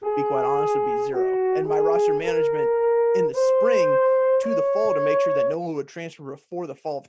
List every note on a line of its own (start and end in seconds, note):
0.02 1.13 G#4
1.13 1.65 F#4
1.65 2.20 G#4
2.23 3.33 A#4
3.33 4.42 C5
4.42 5.53 C#5